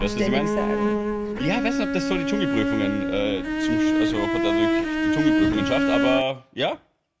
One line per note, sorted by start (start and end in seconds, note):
0.00 1.36 G#3
1.38 3.44 C#4
3.44 4.13 D#4
4.15 4.83 E4
4.83 5.52 D#4
5.54 6.22 C#4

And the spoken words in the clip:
Weißt du, was ich mein? ständig sagen? Ja, ich weiß nicht, ob das so die Dschungelprüfungen, äh, zum, also ob er dadurch die Dschungelprüfungen schafft, aber ja,